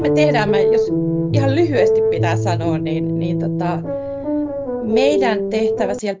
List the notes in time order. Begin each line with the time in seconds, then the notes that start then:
0.00 D3
0.46 A3
0.87 E3
1.30 A2
1.74 A3
2.16 A2
2.62 E3
3.84 C#4
4.24 D4
4.45 C#4
4.65 B3
4.89 A3
5.10 G3
5.54 A3
5.76 B3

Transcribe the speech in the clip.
me tehdään, mä, jos ihan lyhyesti pitää sanoa, niin, niin tota, meidän tehtävä siellä